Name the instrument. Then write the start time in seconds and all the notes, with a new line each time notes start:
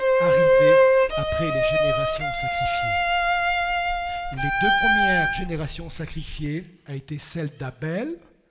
violin
0.00 C5
1.10 D#5
2.20 F5
4.36 G5